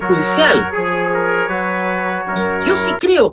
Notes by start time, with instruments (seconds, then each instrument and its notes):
0.00 bassoon F#3, trombone F#4, trumpet A#4 C#5
0.72 bassoon F3, trumpet G#4, trombone G#4
1.14 trumpet A#4
1.48 bassoon F#3, trombone F#4, trumpet B4
2.25 bassoon F#2, trumpet A#4
2.64 trombone E4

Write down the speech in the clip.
Judicial, y yo sí creo